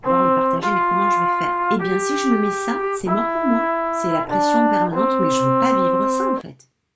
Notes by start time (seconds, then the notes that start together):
0.03 C4
0.62 F4
1.79 G4
3.08 E4
4.29 D4
4.93 C4